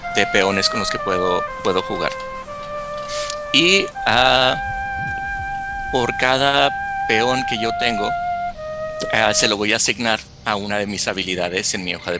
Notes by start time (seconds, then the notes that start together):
0.02 F5
0.49 D#5
0.98 D5
1.46 C5
2.46 D5
3.93 G5
6.36 F5
6.57 G5
7.55 F5
8.54 D#5